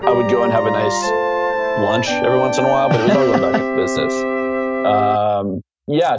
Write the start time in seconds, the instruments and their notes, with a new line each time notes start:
0.00 tuba G3, trombone G4, horn D5, trumpet A#5
0.52 trombone F4
1.02 tuba A3, horn C5, trumpet A5
1.56 trombone E4
2.05 tuba B3, trombone D4, horn D5, trumpet G5
3.09 tuba C4, trombone G4, horn C5, trumpet E5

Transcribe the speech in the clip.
I would go and have a nice lunch every once in a while, but it was all going back into business. Um, yeah.